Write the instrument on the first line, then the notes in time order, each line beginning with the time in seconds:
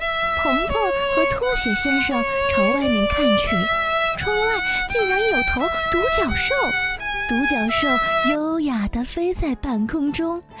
violin
0.00 E5
0.68 C#5
1.42 F#5
2.11 C#5
2.81 D5
3.46 E5
4.19 F#5
4.89 G5
5.60 E5
6.28 F#5
7.00 G#5
7.68 E5